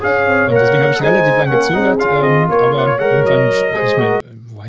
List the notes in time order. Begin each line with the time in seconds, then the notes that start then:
0.00 C#4 G#4 C#5 F5
0.26 C4
0.48 A#3 A#4
0.54 F#5
0.99 G#3 D#4 C5 G#5
1.45 A#3 C#4 F#5
1.51 A#4
1.73 C4 D#4 G#4
1.98 C#4 F4 F5
2.20 C4 D#5
2.49 A#3 A#4 C#5
2.74 C#5 F#5
2.86 C#5
2.98 G#3 A#4 F#5
3.23 F#3 D#5
3.74 G#3 G#4 C5
3.98 F#4 A#4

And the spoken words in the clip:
Und deswegen habe ich relativ lange gezögert, ähm, aber irgendwann hatte ich mir, wo habe